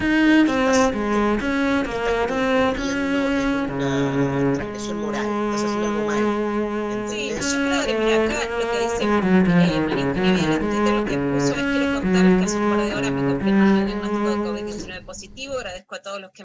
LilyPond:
\new Staff \with { instrumentName = "cello" } { \time 4/4 \tempo 4 = 130 dis'4 c'4 gis4 cis'4 | ais4 c'4 cis'2 | cis2 gis2~ | gis1 |
cis'4 a4 ais4. gis8 | fis8 f8 dis8 cis8 fis8 dis8 gis4 | cis4 cis'4 fis4 gis4 | cis4 g4 gis2 | }